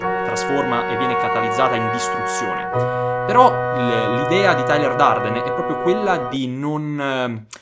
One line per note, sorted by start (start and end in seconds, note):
0.00 2.71 F#3
0.00 6.36 F#4
0.00 2.72 A#4
0.00 2.70 C#5
2.72 5.44 B2
2.72 6.35 B4
2.72 6.36 D#5
5.44 6.34 B3